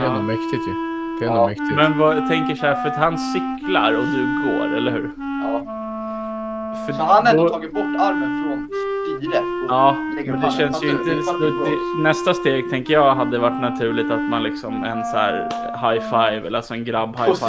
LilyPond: \new Staff \with { instrumentName = "clarinet" } { \time 4/4 \tempo 4 = 117 e'2. d'4 | c'4 b4 c'4 d'4~ | d'2 cis'4 a4~ | a2. d'4~ |
d'4 g'4 f'4 dis'4 | c'4 f'2.~ | f'4 dis'8 d'8 c'4 d'4~ | d'8 c'8 ais2 a4 | }